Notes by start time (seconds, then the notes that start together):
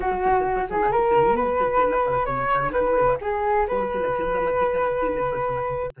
0.00 F#4
0.69 G#4
0.91 A#4
1.36 B4
2.25 C#5
2.72 B4
3.21 G#4
3.67 B4